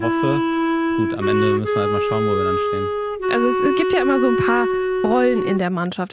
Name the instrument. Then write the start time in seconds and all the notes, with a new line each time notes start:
clarinet
0.00 E4
1.18 F#4
1.62 G#4
3.19 F#4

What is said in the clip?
hoffe. Gut, am Ende müssen wir halt mal schauen, wo wir dann stehen. Also es gibt ja immer so ein paar Rollen in der Mannschaft.